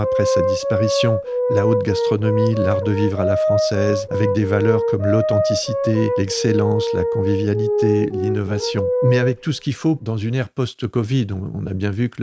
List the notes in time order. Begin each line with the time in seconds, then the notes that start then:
0.00 C5
0.59 C#5
1.24 B4
1.86 A#4
2.21 B4
2.52 C#5
2.82 A#4
3.14 D#5
3.73 C#5
4.08 B4
4.39 A#4
4.99 D#5
5.63 C#5
5.94 B4
6.27 A#4
7.50 G#4
8.09 F#4
8.47 G#4
8.59 A#4
8.74 B4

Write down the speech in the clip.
après sa disparition. La haute gastronomie, l'art de vivre à la française, avec des valeurs comme l'authenticité, l'excellence, la convivialité, l'innovation. Mais avec tout ce qu'il faut dans une ère post-Covid, on a bien vu que